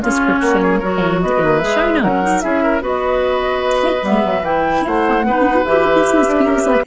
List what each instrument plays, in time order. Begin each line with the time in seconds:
0.00 bassoon C#3, clarinet C#4, oboe F4, flute C#5
0.39 bassoon A#3, oboe F#4
0.62 oboe G#4
0.79 bassoon F#3, clarinet F#4, oboe A#4
1.21 bassoon B3, oboe B4, flute D#5
1.43 bassoon A#3
1.58 bassoon G#3, clarinet G#4, flute E5
2.01 bassoon F#3, clarinet C#4, oboe A#4, flute F#5
2.22 clarinet D#4
2.40 bassoon C#4, clarinet E4, oboe G#4, flute E5
2.63 oboe A#4
2.81 bassoon B3, clarinet F#4, oboe B4, flute D#5
4.02 bassoon G3, clarinet B3, flute E5
4.25 bassoon F#3
4.41 bassoon E3, clarinet E4, flute G5
4.86 bassoon A3, oboe C5, flute F#5
5.24 bassoon B3, clarinet D#4, oboe B4
5.64 bassoon E3, clarinet G4, flute E5
6.05 bassoon E4
6.27 bassoon D4
6.45 bassoon C#4, oboe A#4
6.62 bassoon B3, oboe B4